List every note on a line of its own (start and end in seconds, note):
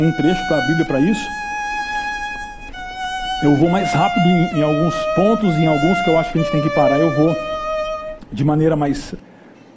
0.00 0.88 F#5
0.88 2.70 G#5
2.73 3.64 F#5
3.64 4.53 F5
4.53 5.43 D#5
5.43 6.33 F5
6.36 7.27 D5
7.27 8.18 D#5